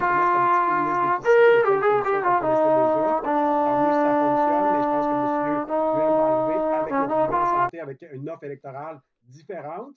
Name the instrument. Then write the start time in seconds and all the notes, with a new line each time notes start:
trombone
0.00 F4
1.24 A#4
1.64 G4
1.82 G#4
2.04 G4
2.23 F4
2.42 D#4
3.24 D4
5.67 D#4
6.89 C#4
7.08 D#4
7.31 F4